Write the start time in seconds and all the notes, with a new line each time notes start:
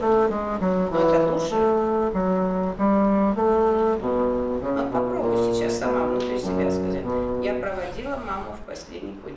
0.00 A3
0.29 G#3
0.60 F#3
0.90 E3
1.49 A3
2.13 F#3
2.77 G3
3.35 A3
4.00 B2
4.60 C#3
4.89 B2
5.19 A#2
5.80 B2
6.42 F#2
7.01 B2